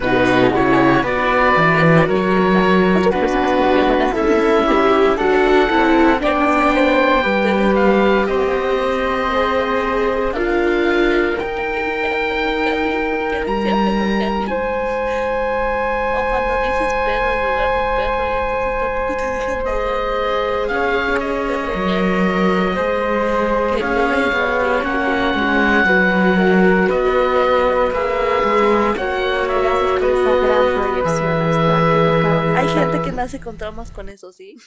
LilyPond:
<<
  \new Staff \with { instrumentName = "oboe" } { \time 4/4 \tempo 4 = 58 b'8 cis''8 d''4 cis''4 b'4 | e''4 fis''4 g''4. f''8 | dis''2 f''4 g''4~ | g''4 ais''4 gis''2~ |
gis''2. dis''4 | f''8 dis''2~ dis''8 f''4 | fis''2 dis''4 e''4 | fis''8 e''8 dis''4 e''2 | }
  \new Staff \with { instrumentName = "flute" } { \time 4/4 fis'4 b'4 ais'4 fis'4 | e'4 a'4 d''8 c''8 b'4 | c''2 ais'2~ | ais'2 c''2~ |
c''1 | cis''2 c''4 cis''4~ | cis''4 b'8 ais'8 b'2 | cis''4 b'2. | }
  \new Staff \with { instrumentName = "viola" } { \time 4/4 dis'8 e'8 fis'2 d'4 | a'8 g'8 fis'8 e'8 d'4 g'4~ | g'4 gis'4 f'4 dis'4~ | dis'1~ |
dis'2. gis'4~ | gis'4 ais'4 gis'2 | cis'4 fis'2 gis'4 | fis'2 gis'2 | }
  \new Staff \with { instrumentName = "cello" } { \time 4/4 b,8 cis8 b8 e8 fis4 b4 | cis'4 d'8 c'8 b4 g4 | c'2 d'4 dis'4~ | dis'4 g4 gis2~ |
gis1 | cis'4 fis4 gis4 cis'8 b8 | ais8 gis8 fis4 b4 ais8 gis8 | ais4 b4 e2 | }
>>